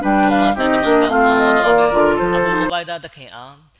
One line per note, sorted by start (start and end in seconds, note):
0.00 0.56 G3
0.00 0.54 D4
0.00 0.54 B4
0.00 0.29 G5
0.29 0.56 F5
0.54 0.83 C4
0.54 0.81 D#4
0.54 1.08 G4
0.54 1.09 D#5
0.81 1.08 A#3
0.81 1.08 D4
1.08 1.62 A3
1.08 1.62 C4
1.08 1.89 F4
1.08 1.36 F5
1.37 1.63 D#5
1.63 1.91 A#3
1.63 1.92 A#3
1.63 2.17 D5
1.89 2.19 D3
1.89 2.46 F4
1.89 2.15 A#4
2.15 2.70 F3
2.15 2.69 A4
2.15 2.70 C5
2.47 2.70 D#4